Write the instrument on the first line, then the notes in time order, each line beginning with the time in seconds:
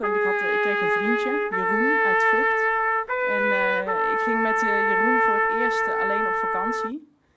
trumpet
0.02 G#4
1.51 A4
3.08 B4
3.86 A4